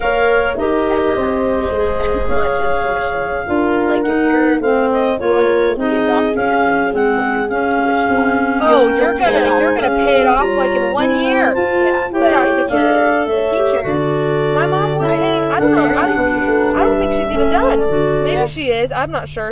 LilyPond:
<<
  \new Staff \with { instrumentName = "clarinet" } { \time 4/4 \tempo 4 = 104 f''4 dis''2. | f''2. fis''4 | f''8 dis''8 cis''4 dis''4 f''4 | fis''4 f''2 g''4 |
gis''4 f''4 ais''4 gis''8 g''8 | a''4 g''4 f''4 e''4 | d''2 e''4 fis''4~ | fis''4 e''4.~ e''16 d''4~ d''16 | }
  \new Staff \with { instrumentName = "horn" } { \time 4/4 cis''4 ais'4 c''2 | cis''2 ais'2 | c''4 ais'4 gis'2~ | gis'2. ais'4 |
c''4 gis'4 cis''4 c''4~ | c''4 cis''4 d''4 cis''4 | a'1 | b'2 a'2 | }
  \new Staff \with { instrumentName = "clarinet" } { \time 4/4 ais'4 g'2 gis'4~ | gis'2 f'4 dis'4 | c'4 f'4 dis'4 cis'4 | c'4 cis'2. |
dis'4 cis'8 c'8 f'4 e'4 | f'4 g'4 a'4. g'8 | fis'2 e'4 d'4~ | d'2 cis'4 fis'4 | }
  \new Staff \with { instrumentName = "tuba" } { \time 4/4 ais4 dis'4 c'4 gis4 | cis'2 d'4 dis'4 | a4 ais4 c'4 cis'4 | gis4 cis'4 c'4 ais4 |
gis4 cis'4 g4 c'4 | f'4 e'4 d'4 a4 | d2 cis'4 d'8 cis'8 | b8 a8 g4 a4 d4 | }
>>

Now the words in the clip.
won't ever make as much as tuition. Like if you're going to school to be a doctor, you're gonna make what your t- tuition was. oh, you'll you're gonna you're gonna pay it off like in one year. Yeah, but if you're a teacher, My mom was I'd paying I don't know I don't, be able. I don't think she's even done. Maybe Yeah. she is. I'm not sure.